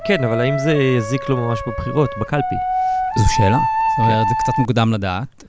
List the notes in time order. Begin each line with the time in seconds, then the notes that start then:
0.00 E5
0.73 C#5
2.33 F#5
3.10 A5